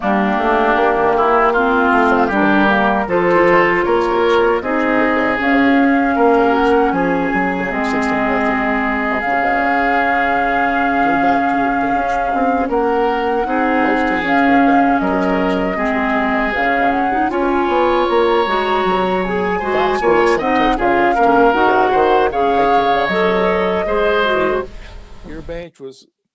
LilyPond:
<<
  \new Staff \with { instrumentName = "flute" } { \time 4/4 \tempo 4 = 78 g'2 f'4 ais'4 | c''4 cis''4 dis''4 f''4~ | f''8 fis''8 gis''4 dis''2 | f''1~ |
f''8 fis''2 f''4 dis''8~ | dis''4. f''8 fis''8 gis''4 ais''8~ | ais''4 gis''4. fis''8 f''4 | fis''4 f''4 dis''2 | }
  \new Staff \with { instrumentName = "oboe" } { \time 4/4 d'4. e'8 f'4 g'4 | a'4 ais'4 gis'2 | ais'4 gis'2.~ | gis'1~ |
gis'8 ais'4 gis'2 ais'8~ | ais'8 gis'2 cis''4.~ | cis''4. c''8 cis''8 dis''8 gis'8 ais'8~ | ais'8 c''8 cis''2 c''4 | }
  \new Staff \with { instrumentName = "clarinet" } { \time 4/4 ais2 c'4 d'8 ais8 | f'2 dis'4 cis'4~ | cis'2 c'2 | cis'1~ |
cis'4. dis'4 cis'4.~ | cis'8 c'4 cis'8. dis'16 f'4. | fis'4 gis'8 fis'8 f'8 dis'8 f'8 cis'8 | fis'4 gis'4 a'4 gis'8 fis'8 | }
  \new Staff \with { instrumentName = "bassoon" } { \time 4/4 g8 a8 ais4. a8 g4 | f4 ais4 c'4 cis'4 | ais4 f8 fis8 gis2 | cis2.~ cis8 cis'8 |
c'8 ais4 c'4 cis'4 fis8~ | fis8 gis4 cis4 cis'8 b8 ais8 | gis8 fis4 gis8 ais8 c'8 cis'8 ais8 | dis'8 dis8 cis4 fis4 gis4 | }
>>